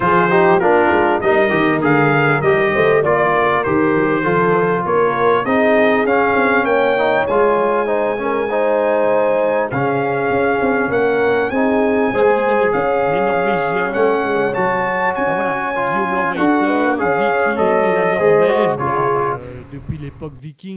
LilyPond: <<
  \new Staff \with { instrumentName = "trumpet" } { \time 4/4 \tempo 4 = 99 c''4 ais'4 dis''4 f''4 | dis''4 d''4 c''2 | cis''4 dis''4 f''4 g''4 | gis''1 |
f''2 fis''4 gis''4~ | gis''4 f''2 fis''4 | a''4 gis''2 fis''4 | f''4 dis''2 cis''4 | }
  \new Staff \with { instrumentName = "horn" } { \time 4/4 gis'8 g'8 f'4 ais'2~ | ais'8 c''8 d''8 ais'4. a'4 | ais'4 gis'2 cis''4~ | cis''4 c''8 ais'8 c''2 |
gis'2 ais'4 gis'4 | c''4 cis''2.~ | cis''2. a'8 b'8 | cis''2 c''4 gis'4 | }
  \new Staff \with { instrumentName = "trombone" } { \time 4/4 f'8 dis'8 d'4 dis'8 g'8 gis'4 | g'4 f'4 g'4 f'4~ | f'4 dis'4 cis'4. dis'8 | f'4 dis'8 cis'8 dis'2 |
cis'2. dis'4 | gis'2. cis'4 | fis'2 f'4 fis'4 | gis'4 a'4 gis'8 fis'8 f'4 | }
  \new Staff \with { instrumentName = "tuba" } { \time 4/4 f4 ais8 gis8 g8 dis8 d4 | g8 a8 ais4 dis4 f4 | ais4 c'4 cis'8 c'8 ais4 | gis1 |
cis4 cis'8 c'8 ais4 c'4 | gis4 cis'2 a8 gis8 | fis4 cis'2 d'4 | cis'4 fis4 gis4 cis4 | }
>>